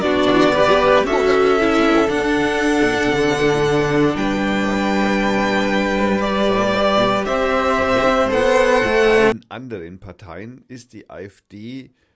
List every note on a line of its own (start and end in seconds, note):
0.00 1.04 B3
0.00 0.54 D4
0.00 0.54 F#4
0.00 1.03 D5
0.54 1.06 G4
0.54 1.06 B4
1.04 2.07 C#4
1.04 1.57 F#4
1.04 4.17 A4
1.04 2.09 E5
1.60 2.07 E4
2.07 6.20 D4
2.07 3.12 D4
2.07 4.16 F#5
3.12 4.15 D3
4.15 7.25 G3
4.15 7.26 B4
4.15 6.21 G5
6.21 8.28 G4
6.21 7.24 D5
7.25 8.31 C4
7.25 9.32 C5
7.25 8.28 E5
8.28 8.83 B3
8.28 9.32 A4
8.28 9.32 F#5
8.84 9.32 A3